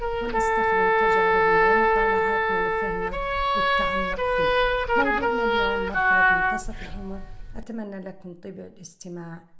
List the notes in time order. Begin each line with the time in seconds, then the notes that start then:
0.00 A#4
0.33 A4
3.11 C#5
4.17 B4
4.88 A#4
5.04 G#4
5.20 A#4
5.93 F#4